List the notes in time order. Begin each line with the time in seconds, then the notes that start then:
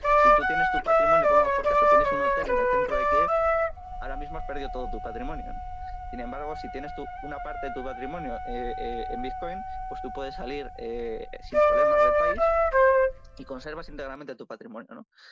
0.03 D5
0.41 F#5
0.85 E5
1.23 D5
1.43 C#5
1.64 D5
2.04 C#5
2.47 B4
2.90 D5
3.27 E5
3.68 F#5
11.53 D5
12.37 E5
12.72 C5